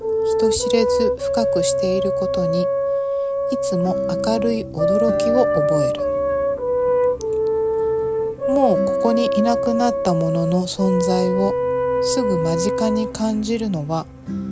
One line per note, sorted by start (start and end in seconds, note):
0.00 0.59 A4
0.59 1.18 B4
1.18 4.77 C#5
4.77 5.97 D5
5.97 6.57 C#5
6.58 7.18 B4
7.19 8.38 A4
8.38 10.77 C#5
10.77 13.17 B4